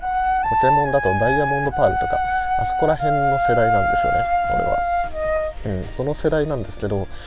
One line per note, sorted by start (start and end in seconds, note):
0.00 0.43 F#5
0.43 0.84 A5
0.84 1.69 G#5
1.69 2.97 F#5
2.98 5.10 F5
5.10 5.53 D#5